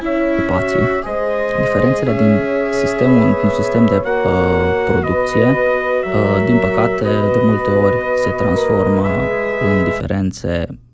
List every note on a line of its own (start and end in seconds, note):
0.00 1.01 C#4
0.00 0.50 E4
0.00 1.03 C#5
0.00 1.04 E5
0.54 1.02 F#4
1.02 2.03 G#3
1.02 4.02 G#4
1.02 2.05 C5
1.02 2.05 D#5
2.03 3.03 C#4
2.03 5.05 C#5
2.03 4.04 E5
3.04 4.04 B3
4.03 5.03 A#3
4.03 9.03 F#4
4.03 5.03 F#5
5.03 6.03 B3
5.03 6.05 B4
5.03 6.03 D#5
6.03 7.02 F#3
6.03 7.04 A#4
6.03 7.02 E5
7.02 8.52 B3
7.02 10.00 B4
7.02 9.03 D#5
8.53 9.03 A#3
9.03 10.00 G#3
9.03 10.00 G#4
9.03 10.00 E5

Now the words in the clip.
ocupații, diferențele din sistemul, un sistem de uh, producție, uh, din păcate, de multe ori se transformă în diferențe